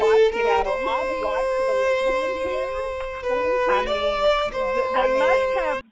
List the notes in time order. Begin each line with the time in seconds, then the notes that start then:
0.00 A4
0.32 A#4
0.65 C5
3.22 B4
3.86 D5
4.52 C5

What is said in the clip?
like you know, I would here, like to believe here. I mean, Yeah. th- they I must mean, have